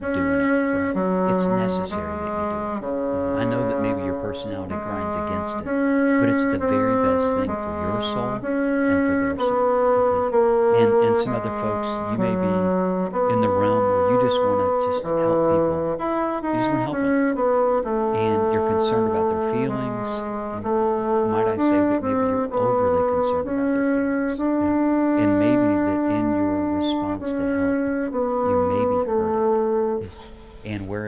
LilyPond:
\new Staff \with { instrumentName = "bassoon" } { \time 4/4 \tempo 4 = 64 cis'4 fis4 gis4 cis4~ | cis4 gis4 cis'4 c'4 | gis4 cis'4 b4 ais4 | gis4 fis4 b2 |
e4 e'8 dis'8 cis'8 b8 a4~ | a4 gis4 a4 d'8 c'8 | b4 cis'4 d'2~ | d'4 cis'4 b4 a4 | }